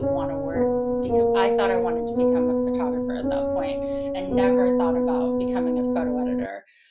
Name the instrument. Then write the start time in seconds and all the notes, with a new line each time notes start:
tuba
0.00 C#4
0.55 B3
1.09 A#3
2.14 B3
3.22 C#4
4.31 B3